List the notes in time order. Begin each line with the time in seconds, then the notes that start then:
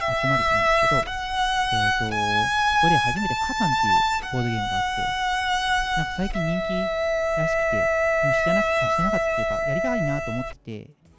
0.00 E5
1.06 F#5
2.11 G#5
3.16 A5
4.22 F#5
6.33 E5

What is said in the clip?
集まりなんですけど、えっ、と、そこで初めてカタンっていうボードゲームがあって、なんか最近人気らしくて、でも知らなあ知らなかったというか、やりたいなと思ってて、